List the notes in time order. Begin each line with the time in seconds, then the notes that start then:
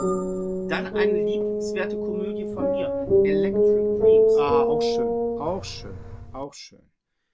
0.00 F#3
0.92 G#3
2.59 C#4
3.08 G3
3.52 G#3
4.00 A3
4.48 A#3